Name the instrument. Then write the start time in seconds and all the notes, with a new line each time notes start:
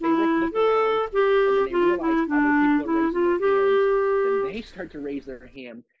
clarinet
0.00 E4
0.51 A4
1.12 G4
1.70 F4
1.99 E4
2.26 D4
2.84 E4
3.11 F4
3.39 G4